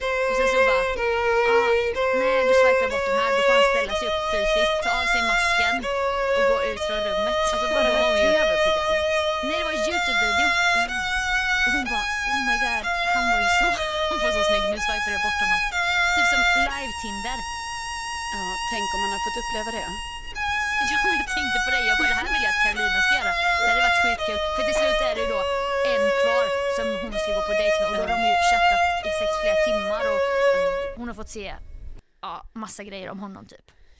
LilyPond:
\new Staff \with { instrumentName = "violin" } { \time 4/4 \tempo 4 = 62 c''4 ais'4 c''4 cis''4 | dis''4 f''4 cis''4 dis''4~ | dis''2~ dis''16 f''4 fis''8.~ | fis''16 gis''4 f''4 dis''4 gis''8.~ |
gis''16 f''4 ais''2~ ais''8.~ | ais''4 gis''4 fis''4 gis''8 fis''8 | f''4 dis''4 cis''2 | dis''4 f''4 dis''4 cis''4 | }